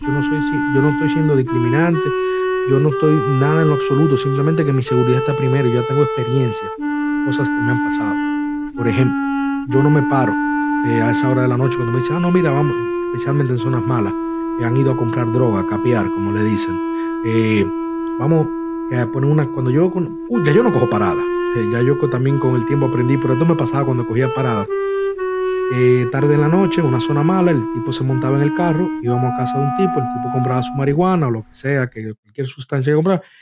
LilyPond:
\new Staff \with { instrumentName = "clarinet" } { \time 4/4 \tempo 4 = 62 d'4. e'8 fis'4 g'4~ | g'4 a'2 d'4~ | d'4 cis'4 d'2 | f'2 e'2~ |
e'1~ | e'4 f'2 e'4~ | e'4 a'8 g'8 fis'4 e'4~ | e'4 dis'4 b2 | }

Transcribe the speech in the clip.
Yo no, soy, yo no estoy siendo discriminante, yo no estoy nada en lo absoluto, simplemente que mi seguridad está primero, yo ya tengo experiencia cosas que me han pasado. Por ejemplo, yo no me paro eh, a esa hora de la noche cuando me dicen, ah, no, mira, vamos, especialmente en zonas malas, que han ido a comprar droga, a capear, como le dicen. Eh, vamos una, cuando yo, con, ya yo no cojo parada. Eh, ya yo también con el tiempo aprendí, pero esto me pasaba cuando cogía parada. tarde en la noche, en una zona mala, el tipo se montaba en el carro, íbamos a casa de un tipo, el tipo compraba su marihuana o lo que sea, que cualquier sustancia que compraba,